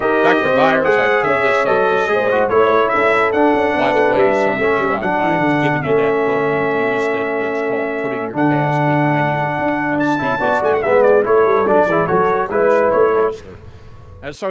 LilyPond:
<<
  \new Staff \with { instrumentName = "trumpet" } { \time 4/4 \tempo 4 = 144 dis''2 fis''4 e''4 | dis''2 cis''4 e''4 | fis''2 e''2 | fis''2 e''2~ |
e''1 | fis''1 | a''4. gis''16 fis''16 e''8 d''8 cis''4 | d''4 cis''4 b'4 cis''4 | }
  \new Staff \with { instrumentName = "horn" } { \time 4/4 ais'4 c''2 cis''4~ | cis''4 c''4 cis''4 a'4~ | a'4 b'2 a'4~ | a'1~ |
a'1~ | a'1~ | a'4 d''4 e''8 gis'8 a'4~ | a'8 gis'8 a'4 b'4. a'8 | }
  \new Staff \with { instrumentName = "trombone" } { \time 4/4 g'2 gis'2 | a'4 gis'8 fis'8 e'2 | d'2. cis'4 | d'2 cis'2~ |
cis'1 | d'1~ | d'8 e'8 fis'4 b4 e'4 | d'8 e'8 fis'4 e'2 | }
  \new Staff \with { instrumentName = "tuba" } { \time 4/4 dis'4 c'4 gis4 cis'4 | fis4 gis4 a4 cis'4 | d'8 cis'8 b8 a8 g4 a8 g8 | fis8 e8 d4 a2~ |
a1 | d2. d'4~ | d'8 cis'8 b8 a8 gis4 a8 g8 | fis8 e8 fis4 gis4 a4 | }
>>